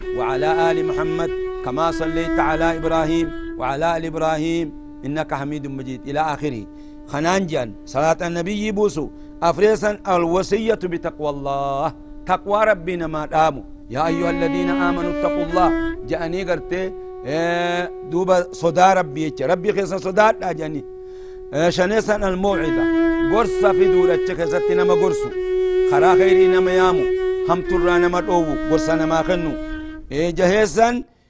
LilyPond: \new Staff \with { instrumentName = "viola" } { \time 4/4 \tempo 4 = 64 fis'2 e'2 | d'1~ | d'1~ | d'2. cis'4 |
d'8 e'8 fis'2.~ | fis'1 | e'4 fis'4 gis'4 fis'4~ | fis'4. f'8 dis'2 | }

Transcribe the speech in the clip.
وعلى آل محمد كما صليت على إبراهيم وعلى آل إبراهيم إنك حميد مجيد. إلى آخره. خنانجا صلاة النبي بوسو. أفريسا الوصية بتقوى الله. تقوى ربنا ما داموا. يا أيها الذين آمنوا اتقوا الله. جاني قرتي آه دوبا صدا ربي. ربي خيسا صدا جاني. شنيسا الموعظة قرصة في دولة كيست نما قرصو خرا خير نما يامو هم ترى نما الأوو قرصة نما خنو جهيسا